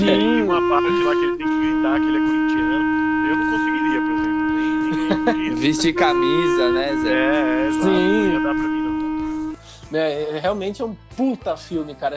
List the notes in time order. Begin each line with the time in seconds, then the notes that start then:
0.00 D#4
0.46 F4
1.37 D#4
5.93 F4
6.84 D#4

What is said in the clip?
Sim. Tem uma parte lá que ele tem que gritar que ele é corintiano. Eu não conseguiria, por exemplo, nem, nem ganhando dinheiro. Vestir camisa, né, Zé? É, é, exato. Sim. Não ia dar pra mim, não. É, é, realmente é um puta filme, cara.